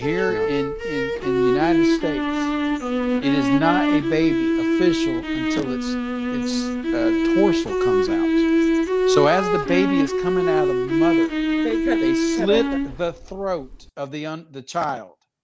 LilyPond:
\new Staff \with { instrumentName = "viola" } { \time 4/4 \tempo 4 = 149 a'2 ais'4 fis'4 | e'4 d'2 b4 | cis'4 d'4 e'2~ | e'4 dis'4 b2~ |
b4 e'2 fis'4 | e'2 fis'4 gis'4 | cis'4 fis'2 e'4 | dis'4 e'2 cis'4 | }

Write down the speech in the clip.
Here no. in in in the United States, it is not a baby official until its its uh, torso comes out. So as the baby is coming out of the mother, They cut they cut slit open. the throat of the un, the child.